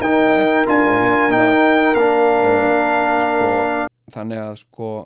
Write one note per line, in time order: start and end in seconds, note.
0.00 0.65 D#4
0.00 0.66 D#4
0.00 3.87 A#4
0.00 0.66 G5
0.66 1.32 D4
0.66 1.30 F4
0.66 1.31 G#5
1.30 1.94 D#4
1.30 1.94 G5
1.94 3.87 A#3
1.94 3.87 D4
1.94 3.87 F5